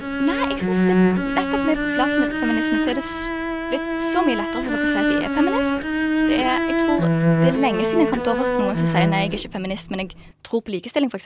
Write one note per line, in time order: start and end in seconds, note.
0.00 0.58 C#4
0.60 1.16 F#3
1.16 1.74 C#4
1.74 2.30 D4
2.30 2.89 D#4
2.90 4.65 E4
4.67 5.23 D4
5.23 5.81 C#4
5.81 6.39 D#4
6.42 6.98 E4
6.98 7.54 E3
7.54 8.13 A3
8.16 8.72 B3
8.72 9.31 E3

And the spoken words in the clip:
Nei, jeg synes det nettopp med populærfeminisme så er det blitt så mye lettere for folk å si at de er feminist. Det er, jeg tror det er lenge siden jeg har kommet over noen som sier nei, jeg er ikke feminist, men jeg tror på likestilling, f.eks.